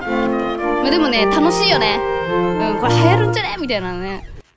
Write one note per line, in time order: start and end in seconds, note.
0.00 0.59 A3
0.00 0.59 C4
0.00 1.15 F4
0.00 0.28 F5
0.31 0.57 D#5
0.57 0.86 A#3
0.57 1.15 D4
0.57 0.85 D5
0.85 1.13 A3
0.85 1.13 C5
1.13 1.41 G3
1.13 2.26 G4
1.13 2.27 A#4
1.13 1.41 D5
1.41 1.70 F3
1.41 1.69 D#5
1.70 2.25 D#3
1.70 2.82 C5
2.25 2.81 F3
2.25 2.52 F4
2.25 2.85 A4
2.52 2.80 D#4
2.80 3.39 A#2
2.80 3.36 D4
2.80 3.41 F4
2.80 3.38 A#4